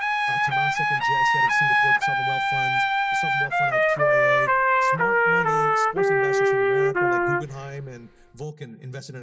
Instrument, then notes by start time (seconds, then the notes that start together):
trumpet
0.00 G#5
0.50 G5
0.75 G#5
1.00 A#5
1.49 G#5
2.01 G5
3.50 F5
3.71 D#5
3.98 D5
4.47 C5
4.99 A#4
5.44 A4
5.96 G4
6.95 F4